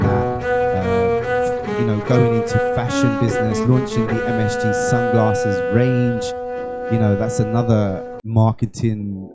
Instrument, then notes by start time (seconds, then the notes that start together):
double bass
0.02 B2
0.41 B3
0.81 A#3
1.23 B3
1.66 G#3
2.07 A#3
2.48 B3
2.87 C#4
3.30 B3
3.50 A3
3.71 G#3
3.89 A3
4.10 B3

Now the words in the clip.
that. Uh, f- you know, going into fashion business, launching the MSG sunglasses range. You know, that's another marketing